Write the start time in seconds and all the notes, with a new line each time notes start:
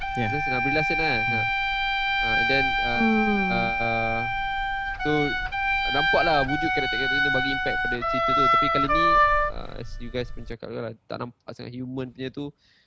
0.00 G5
4.98 F#5
5.51 G5
6.47 F#5
8.00 E5
8.88 D5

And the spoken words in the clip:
Yeah. Brie Larson, uh, Brie Larson lah. Hmm. Uh, and then uh, hmm. uh, so nampak lah wujud karakter-karakter tu bagi impact pada cerita tu. Tapi kali ni uh, as you guys pun cakap lah, tak nampak sangat human punya tu